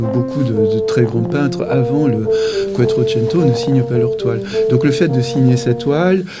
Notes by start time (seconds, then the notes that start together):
0.02 C4
0.53 A3
1.13 F3
1.65 A#3
2.24 A3
2.52 G3
2.80 A3
3.38 A#3
3.93 A3
4.19 G3
4.52 A3
5.07 A#3